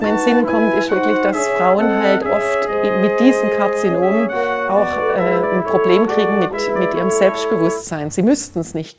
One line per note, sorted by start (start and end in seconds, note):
0.00 0.45 D#4
0.00 0.43 F#4
0.00 0.92 B4
0.00 0.44 A5
0.43 0.87 E4
0.43 0.92 E4
0.43 0.88 G#5
0.88 1.34 D#4
0.88 1.33 F#4
0.88 1.34 C5
0.88 1.32 F#5
1.32 1.77 C#4
1.32 1.77 G#4
1.32 1.78 C#5
1.32 1.76 E5
1.77 2.22 C4
1.77 2.21 A4
1.77 2.22 D#5
1.77 2.23 F#5
2.21 2.68 C#4
2.21 4.31 G#4
2.21 2.69 C#5
2.21 2.67 E5
2.67 3.89 G#3
2.67 3.87 C5
2.67 4.00 D#5
3.87 4.33 C#4
3.87 4.75 C#5
4.00 4.28 E5
4.28 4.76 A#3
4.28 5.19 F#4
4.28 4.72 F#5
4.75 4.98 B3
4.75 5.62 B4
4.75 5.18 D5
4.99 5.19 A3
5.18 5.64 G#3
5.18 6.06 E4
5.18 5.40 E5
5.42 5.64 D5
5.62 6.09 A3
5.62 6.50 A4
5.62 6.08 C#5
6.06 6.31 G#3
6.06 6.50 F#4
6.06 6.52 D5
6.32 6.52 F#3
6.52 6.96 G#3
6.52 7.85 E4
6.52 6.96 B4
6.52 6.74 E5
6.74 6.94 D5
6.94 7.84 A3
6.94 7.84 A4
6.94 7.82 C#5